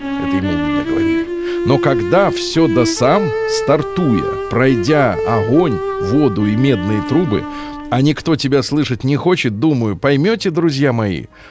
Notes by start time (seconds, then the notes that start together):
0.00 C#4
0.42 D4
0.84 E4
1.25 F4
2.55 E4
2.96 A4
3.79 G4
4.68 F4
4.87 G4
5.12 A4
5.53 G4
6.38 D4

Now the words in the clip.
Это ему, видно, говорили. Но когда все до сам, стартуя, пройдя огонь, воду и медные трубы, а никто тебя слышать не хочет, думаю, поймете, друзья мои?